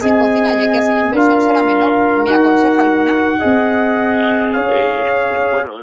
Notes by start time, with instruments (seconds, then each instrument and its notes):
0.00 tuba C4, trombone G#4, horn D#5, trumpet G#5
1.12 tuba D4, trombone F4, horn A#4, trumpet F5
2.26 tuba D#4, trombone F#4, trumpet F#5
3.38 tuba C4, trombone G#4, horn D#5
4.52 tuba C#4, horn C#5, trumpet F5